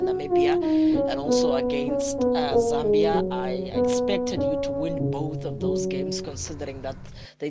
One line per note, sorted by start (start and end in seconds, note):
0.00 0.30 F#4
0.30 0.61 F4
0.61 0.92 D#4
0.93 1.25 C#4
1.26 1.87 B3
1.87 2.18 C#4
2.18 2.49 B3
2.51 2.82 A#3
2.82 3.11 G#3
3.11 3.73 F#3
3.74 4.36 B3
4.37 4.99 C#4
4.99 5.61 C#3
5.61 6.23 F#3